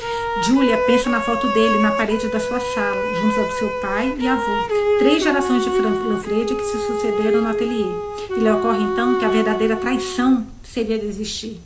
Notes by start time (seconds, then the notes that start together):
0.00 A#4
0.55 B4
1.03 C#5
2.09 B4
4.19 A#4
4.69 G#4
5.20 F#4
6.24 G#4
8.28 F#4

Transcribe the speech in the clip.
Julia pensa na foto dele na parede da sua sala, junto ao do seu pai e avô. Três gerações de Lanfredi que se sucederam no ateliê. E lhe ocorre então que a verdadeira traição seria desistir.